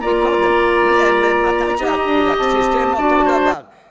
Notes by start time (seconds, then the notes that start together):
0.00 A#3 F4 D5 A#5
1.77 D#4 G4 D#5
2.05 D4
2.37 C4 A5
2.97 D4 F#4 D5
3.25 C5